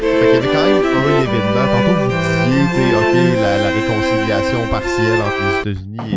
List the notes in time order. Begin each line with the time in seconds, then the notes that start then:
0.00 A3 E4 A4 C5
0.40 B3 D4 G4 D5
0.81 C4 E4 E5
1.03 F4 A4
1.24 G3 G4 B4 D5
2.08 E3 C5 G5
2.50 F3 A5
2.71 G3 F4
2.93 A3
3.13 F3
3.32 C4 E4 G5
4.80 F4 A5
5.23 E4 G4 G5